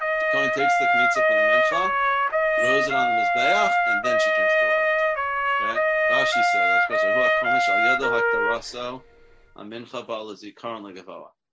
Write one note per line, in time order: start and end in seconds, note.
0.00 0.57 D#5
0.58 1.15 F5
1.15 1.71 D#5
1.71 2.29 C#5
2.31 2.88 D#5
2.89 4.03 F5
4.03 5.15 D#5
5.15 5.72 C#5
5.74 6.31 D#5
6.31 6.89 F5
6.90 7.44 D#5
7.44 8.01 F5
8.02 8.59 A#4